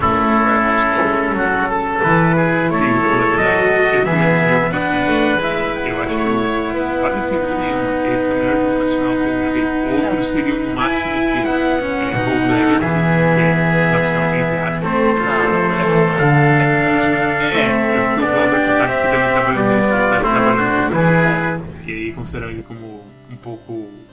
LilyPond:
<<
  \new Staff \with { instrumentName = "trumpet" } { \time 4/4 \tempo 4 = 89 a'2. b'4 | cis''4 dis''4 e''4 fis''4 | e''8 fis''2.~ fis''8~ | fis''1 |
gis''4 fis''2 e''4~ | e''2 c''2 | f''2 e''4 d''4 | e''4 d''4 c''4 b'4 | }
  \new Staff \with { instrumentName = "oboe" } { \time 4/4 e'2 fis'8 a'4 gis'8 | a'2 gis'4 b'4~ | b'4 cis''4 b'2~ | b'1~ |
b'2~ b'8 a'8 gis'4~ | gis'2 a'2~ | a'2.~ a'8 g'8~ | g'4. f'8 e'8 fis'8 gis'4 | }
  \new Staff \with { instrumentName = "cello" } { \time 4/4 cis'2. e'4~ | e'4 fis'4 b4 d'4 | e'2. dis'4~ | dis'1 |
e'4. cis'8 dis'4 b4~ | b2 c'8 f'8 a4 | d'2 c'4 d'4 | c'4 b4 c'8 d'8 e'4 | }
  \new Staff \with { instrumentName = "double bass" } { \time 4/4 a4. gis8 fis4 e4 | a8 gis8 fis4 e4 b8 a8 | gis4 a4 b2~ | b1 |
e'4 b4 b,4 e4~ | e2 a4 f8 e8 | d4 d'4 a4 b4 | c'4 g4 a4 e4 | }
>>